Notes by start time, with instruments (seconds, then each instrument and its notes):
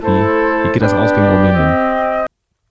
0.00 bassoon A3, clarinet E4, oboe A4, flute C5
0.77 bassoon B3, clarinet D4, oboe G4, flute D5
1.51 bassoon C4, clarinet C4, flute D#5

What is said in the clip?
Wie, wie geht das aus gegen Rumänien?